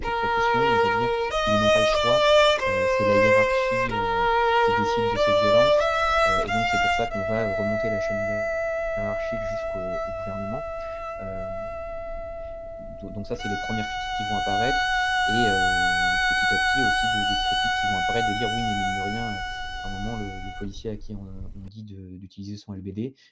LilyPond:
\new Staff \with { instrumentName = "violin" } { \time 4/4 \tempo 4 = 93 ais'2 dis''4 d''4 | c''2 ais'2 | d''4 e''4 f''4 e''4~ | e''1~ |
e''1~ | e''8. fis''2.~ fis''16~ | fis''1~ | fis''1 | }